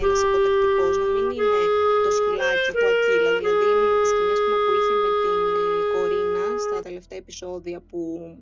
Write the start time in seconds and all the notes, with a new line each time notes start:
0.01 G4
1.35 G#4
2.37 C5
2.74 A#4
3.41 G#4